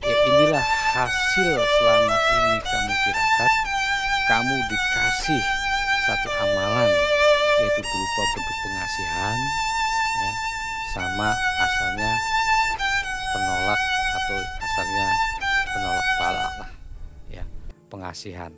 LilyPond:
\new Staff \with { instrumentName = "violin" } { \time 4/4 \tempo 4 = 115 d''4 a''4 fis''4 d''4 | e''4 fis''8 g''8 a''4 g''4~ | g''4 fis''4 g''2 | d''2. ais''4 |
a''1~ | a''4 fis''2 a''4~ | a''8 g''8 fis''2. | a''4. g''8 fis''2 | }